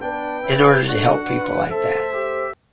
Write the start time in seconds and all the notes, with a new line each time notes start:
0.00 B3 D4 B4 G5
0.42 C#4 E4
0.86 D4 F#4 A4 F#5
1.25 B4
1.50 E3
1.67 A3 A4 C5 E5
2.13 G4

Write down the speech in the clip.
in order to help people like that.